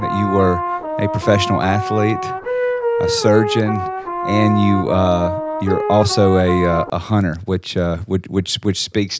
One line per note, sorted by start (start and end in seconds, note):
0.00 0.81 F4
0.81 1.21 D#4
1.21 1.61 F4
1.61 2.42 F#4
2.45 2.81 B4
2.81 3.21 A#4
3.21 3.62 G#4
3.66 4.05 F#4
4.05 4.86 F4
4.86 5.65 D#4
5.65 6.06 G#4
6.08 6.46 F#4
6.46 6.86 F4